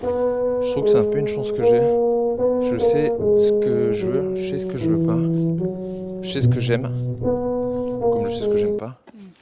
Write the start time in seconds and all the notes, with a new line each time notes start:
0.02 B3
0.80 G#3
1.59 A#3
2.37 B3
2.79 A#3
3.20 G#3
3.99 F#3
4.80 E3
5.58 F#3
6.41 B2
7.23 B3
8.00 A#3
8.40 G#3